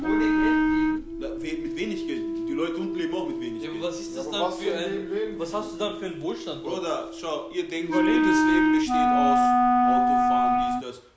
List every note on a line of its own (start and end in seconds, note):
0.00 0.98 D#4
0.98 7.87 E4
7.89 8.85 D#4
8.85 10.82 B3